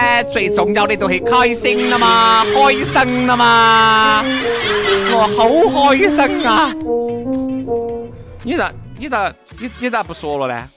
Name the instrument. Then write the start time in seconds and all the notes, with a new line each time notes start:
tuba
0.00 C#4
0.40 G#3
0.79 C#4
1.00 C4
1.22 A#3
1.60 G#3
2.00 F#3
2.40 G#3
2.83 C#3
4.02 C#4
4.20 C4
4.41 A#3
4.63 G#3
4.85 G3
5.24 G#3
5.43 A#3
5.63 C4
6.02 D4
6.45 D#4
6.85 A#3
7.24 C4
7.67 A#3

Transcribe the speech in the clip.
最重要的都是开心了嘛，开心了嘛，我好开心啊！你咋你咋你你咋不说了呢？